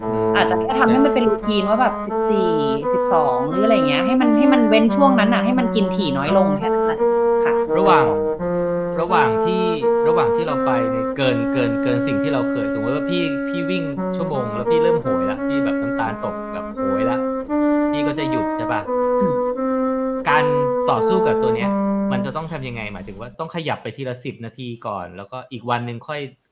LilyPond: \new Staff \with { instrumentName = "bassoon" } { \time 4/4 \tempo 4 = 86 a,4 a4 gis4 a4 | b4 c'4 d'4 g4 | fis4 g8 a8 ais4 dis4 | f4 a4 ais4 c'4 |
cis'1 | fis8 gis8 ais8 c'8 cis'4 gis4 | c'4 d'4 dis'4 b4 | c'4 b4 a4 g4 | }